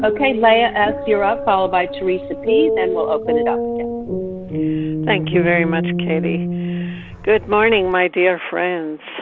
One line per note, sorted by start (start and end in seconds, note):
0.00 0.81 G#3
0.84 2.45 C#4
2.45 3.25 A3
3.25 4.06 A#3
4.09 4.50 F#3
4.50 5.30 D#3
5.30 6.92 F3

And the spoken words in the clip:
Okay, Leah S., you're up, followed by Teresa P., then we'll open it up again. Thank you very much, Katie. Good morning, my dear friends.